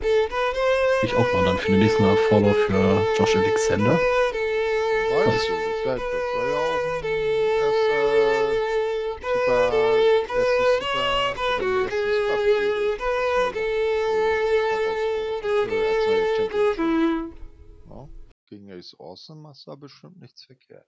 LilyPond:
\new Staff \with { instrumentName = "violin" } { \time 4/4 \tempo 4 = 111 a'8 b'8 c''4 b'4 a'4~ | a'8 gis'8 a'2 b'4 | a'2. b'4~ | b'4 a'2.~ |
a'4 b'4 a'4 b'4 | cis''4 b'8 fis'8 gis'2 | b'4 a'2.~ | a'8 gis'8 a'4. gis'8 e'4 | }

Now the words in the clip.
ich auch mal dann für den nächsten Follow für Josh Alexander. Zum Beispiel, Was? das wäre das wär ja auch ein erster super, erstes Super oder eine erste Superpfede als neuer äh, Herausforderer, äh, als neuer Champion, Entschuldigung. Ja, gegen Ace Awesome hast du bestimmt nichts verkehrt.